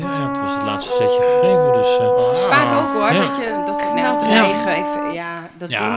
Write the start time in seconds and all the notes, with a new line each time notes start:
0.00 C#4
0.87 B3
2.59 C#4
3.46 D4